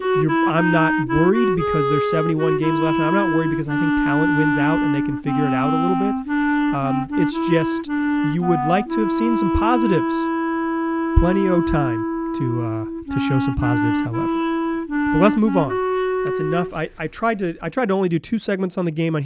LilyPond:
\new Staff \with { instrumentName = "clarinet" } { \time 4/4 \tempo 4 = 115 fis'8 e'8 dis'4 e'8 fis'8 gis'4~ | gis'8 fis'8 e'2 d'4~ | d'2 c'2 | d'4 c'8 d'8 e'4 d'4 |
b4 e'2.~ | e'1~ | e'4 cis'4 d'4 e'4~ | e'8 d'4 cis'8 fis'2 | }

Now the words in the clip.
You're, I'm not worried because there's 71 games left, and I'm not worried because I think talent wins out and they can figure it out a little bit. Um, it's just you would like to have seen some positives. Plenty of time to uh, to show some positives, however. But let's move on. That's enough. I, I tried to I tried to only do two segments on the game, and